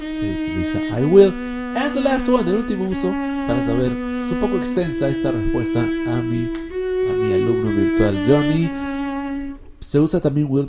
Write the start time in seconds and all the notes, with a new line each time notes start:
0.00 D#4
0.98 B3
2.91 C#4
3.84 B3
4.80 E4
6.70 F#4
7.65 E4
8.12 D4
8.60 C#4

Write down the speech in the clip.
se utiliza I will. And the last one, el último uso, para saber, es un poco extensa esta respuesta a mi, a mi alumno virtual Johnny. Se usa también will